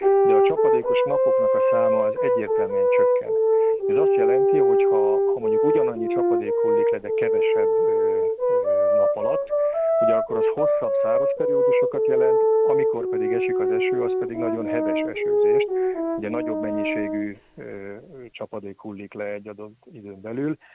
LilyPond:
\new Staff \with { instrumentName = "horn" } { \time 4/4 \tempo 4 = 111 g'4 a'8 b'8 c''2 | b'8 a'8 b'4 a'4 g'4~ | g'2 a'4 f'4 | ais'4 a'2~ a'8 b'8 |
d''4 cis''8 d''8 e''4 a'8 d''8 | cis''4 b'4 a'2 | fis'2~ fis'8 e'8 dis'4 | gis'4 fis'8 e'8 dis'2 | }